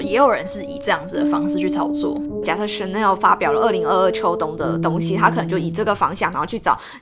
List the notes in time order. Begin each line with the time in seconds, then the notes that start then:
0.00 C#4
1.13 D4
2.29 G#3
3.43 A3
4.60 E3